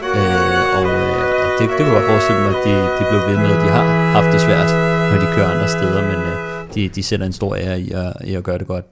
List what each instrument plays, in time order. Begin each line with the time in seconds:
0.00 double bass A#3, clarinet F#4, trumpet C#5, violin F#5
0.84 double bass B3, trumpet B4, violin D#5
1.67 double bass A#3, trumpet C#5, violin E5
2.49 double bass B3, trumpet B4, violin D#5
3.33 double bass E3, clarinet G#4, violin E5